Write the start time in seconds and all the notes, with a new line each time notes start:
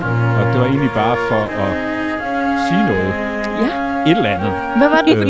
0.00 A#2 C#4 F4 A#4
0.73 A#3 F4 A#4 C#5
1.46 C4 D#4 G#4 D#5
2.18 C#4 F5
2.95 G#3 C4 D#5
3.67 C#4 F5
4.38 A#3 A#4 G5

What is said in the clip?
Og det var egentlig bare for at sige noget, Ja. Et eller andet. Hvad var det, du Øhm.